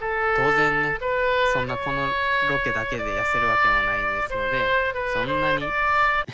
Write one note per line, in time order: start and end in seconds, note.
0.00 0.99 A4
1.01 1.67 B4
1.67 2.97 C#5
2.97 4.29 D5
4.29 4.94 C5
4.94 5.26 B4
5.26 5.59 C5
5.60 6.25 D5